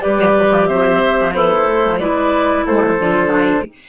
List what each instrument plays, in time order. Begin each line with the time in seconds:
0.00 bassoon G3, clarinet G4, oboe B4, flute D5
0.67 bassoon C4, oboe C5, flute E5
1.32 bassoon B3, oboe E4, clarinet A4, flute C5
1.65 bassoon A3
1.98 bassoon G#3, clarinet E4, oboe B4, flute D5
2.65 bassoon A3, oboe A4, flute C5
2.98 bassoon D3, clarinet F4
3.28 clarinet D4